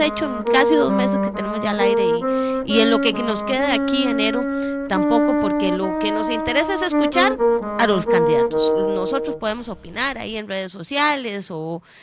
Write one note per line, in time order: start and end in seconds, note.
0.00 0.44 G#3
0.44 0.86 A#3
0.86 1.31 G3
1.32 1.77 G#3
1.77 2.19 A#3
2.19 2.64 C4
2.68 3.11 C#4
3.11 3.56 G#3
3.56 4.90 C#4
4.92 5.79 D4
5.79 6.89 D#4
6.89 7.12 D4
7.12 7.35 C4
7.38 7.60 A#3
7.60 8.05 G#3
8.05 8.49 A#3
8.49 9.38 D#3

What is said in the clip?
hecho en casi dos meses que tenemos ya al aire y, y en lo que nos queda de aquí enero tampoco porque lo que nos interesa es escuchar a los candidatos. Nosotros podemos opinar ahí en redes sociales o